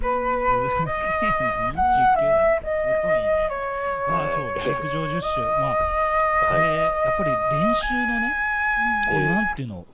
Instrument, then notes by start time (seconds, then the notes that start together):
flute
0.02 B4
0.85 D#5
1.75 F#5
2.15 E5
2.63 D#5
3.49 C#5
5.21 D#5
7.80 G#5